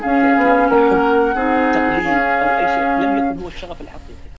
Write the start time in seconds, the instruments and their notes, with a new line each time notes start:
0.00 clarinet C#4, bassoon C#4, oboe G#4, flute F5
0.36 bassoon B3
0.68 bassoon A#3, oboe A#4, flute F#5
1.34 bassoon C4, clarinet D#4, oboe G#4
2.03 bassoon C#4, clarinet C#4, flute F5